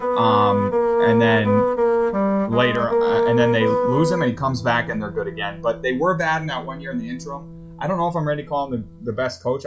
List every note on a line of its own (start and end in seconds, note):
0.00 0.70 B3
0.70 1.42 A#3
1.44 1.76 B3
1.76 2.11 A#3
2.12 2.47 G3
2.51 2.87 G#3
2.88 3.57 A#3
3.57 4.28 B3
4.28 9.27 E3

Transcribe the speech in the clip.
Um, and then later, uh, and then they lose him, and he comes back, and they're good again. But they were bad in that one year in the interim. I don't know if I'm ready to call him the, the best coach.